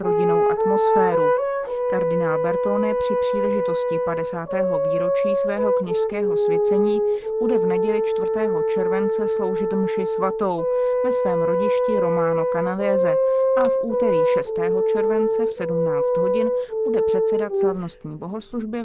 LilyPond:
\new Staff \with { instrumentName = "horn" } { \time 4/4 \tempo 4 = 108 gis'4 a'4 b'8 cis''8 b'4~ | b'1 | cis''2 b'8 a'8 gis'4~ | gis'4 a'2.~ |
a'2. b'4~ | b'2. c''4~ | c''4 b'4 a'2 | b'2 a'4. g'8 | }